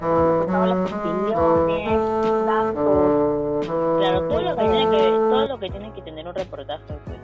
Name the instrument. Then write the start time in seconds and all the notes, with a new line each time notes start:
bassoon
0.00 E3
0.46 F#3
0.90 G#3
1.33 E3
1.84 A3
2.74 D3
3.66 E3
4.55 A3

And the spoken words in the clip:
Hemos escuchado las opiniones, datos. Claro, todo lo que tiene que todo lo que tiene que tener un reportaje, pues.